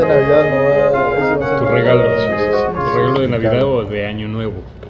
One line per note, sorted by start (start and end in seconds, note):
0.00 0.24 G#3
0.00 0.92 G#4
0.00 0.23 C5
0.00 0.92 D#5
0.23 0.48 A#3
0.23 0.46 C#5
0.48 0.69 C4
0.48 0.73 D#5
0.69 0.92 G#3
0.69 0.95 C5
0.92 1.17 C#4
0.92 1.15 F4
0.92 1.39 G#4
0.92 1.39 F5
1.17 1.40 C4
1.17 1.40 D#4
1.39 1.63 A#3
1.39 1.82 C#4
1.39 2.31 C#5
1.39 1.62 F#5
1.63 1.85 G#3
1.63 1.87 F5
1.82 2.31 F#3
1.82 2.28 A#4
1.82 2.73 D#5
2.30 2.77 G#3
2.30 2.52 G#4
2.30 2.74 C5
2.52 2.75 F#4
2.73 3.23 C#3
2.73 3.21 F4
2.73 3.19 G#4
2.73 3.18 C#5